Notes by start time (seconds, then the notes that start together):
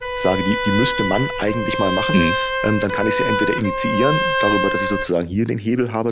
0.00 B4
1.46 C5
2.88 B4
3.63 C5